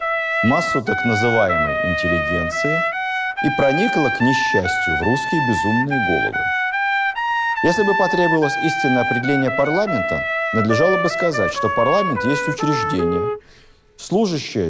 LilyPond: \new Staff \with { instrumentName = "trumpet" } { \time 4/4 \tempo 4 = 143 e''2 fis''4. e''8 | dis''2 e''4 fis''4 | g''2 a''4 fis''4 | a''2 g''4 fis''4 |
g''4 ais''4 a''2 | g''2 fis''8 e''8 fis''8 e''8~ | e''4. d''4 e''8 d''8 cis''8~ | cis''4 b'4 a'4 gis'4 | }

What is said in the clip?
массу так называемой интеллигенции– и проникла, к несчастью, в русские безумные головы. Если бы потребовалось истинное определение парламента, надлежало бы сказать, что парламент есть учреждение, служащее